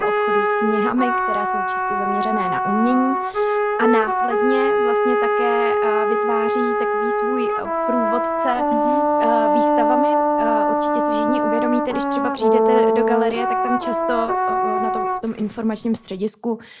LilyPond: \new Staff \with { instrumentName = "trombone" } { \time 4/4 \tempo 4 = 126 gis'2 fis'2~ | fis'2. gis'4 | a'8 fis'8 gis'2.~ | gis'1 |
e'2 d'2~ | d'1~ | d'4 cis'4 a2 | fis'4 e'4 fis'2 | }